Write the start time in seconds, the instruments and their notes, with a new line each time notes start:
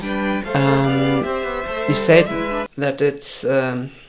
0.00 cello G3, viola D4, violin B4 G5
0.44 cello A3, viola A4, violin C5 F5
0.83 cello B3, viola G4, violin D5
1.23 cello C4, violin C5 E5
1.43 cello B3
1.66 cello A3, viola A4
1.86 cello G3
2.08 cello F#3, violin D5
2.25 cello G#3, viola E4, violin B4 E5
2.50 viola D4